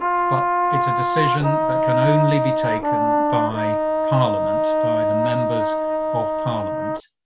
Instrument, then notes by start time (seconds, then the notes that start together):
trombone
0.00 F4
1.43 D#4
2.82 D4
3.52 D#4